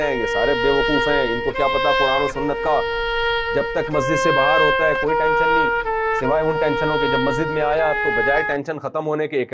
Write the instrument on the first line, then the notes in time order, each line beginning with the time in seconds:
oboe
0.00 A#4
1.54 C5
2.34 A#4
3.92 C5
5.07 A#4
5.84 A4
6.22 A#4
7.77 G#4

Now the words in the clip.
ہیں یہ سارے بے وقوف ہیں ان کو کیا پتا قرآن و سنت کا جب تک مسجد سے باہر ہوتا ہے کوئی ٹینشن نہیں سوائے ان ٹینشنوں کے جب مسجد میں آیا تو بجائے ٹینشن ختم ہونے کے ایک